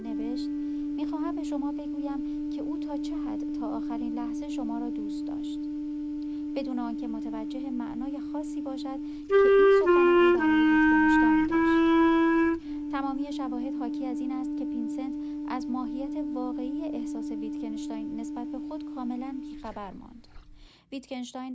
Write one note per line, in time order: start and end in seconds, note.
0.00 9.27 D4
9.29 9.84 G4
9.84 10.37 F4
10.37 11.46 D#4
11.48 12.56 E4
12.56 19.65 D4